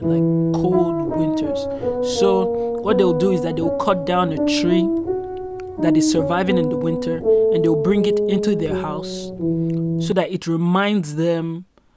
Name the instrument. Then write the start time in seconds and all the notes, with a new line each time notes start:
tuba
0.01 E3
0.71 E4
1.10 D#4
1.44 C#4
1.82 B3
2.15 A#3
2.88 B3
3.61 C#4
4.37 D4
4.68 E4
5.06 F#4
5.77 D#4
6.17 C#4
6.47 B3
7.23 A3
7.94 G#3
8.68 F#3
9.38 E3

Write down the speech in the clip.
like cold winters. So what they'll do is that they'll cut down a tree that is surviving in the winter and they'll bring it into their house so that it reminds them